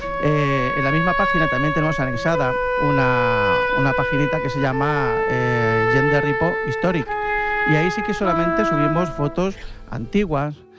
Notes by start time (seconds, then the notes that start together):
0.00 C#5
2.32 B4
4.70 A4
7.06 G#4
8.22 E4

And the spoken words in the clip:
Eh, en la misma página también tenemos anexada una, una paginita que se llama eh, Gender Ripo Historic y ahí sí que solamente subimos fotos antiguas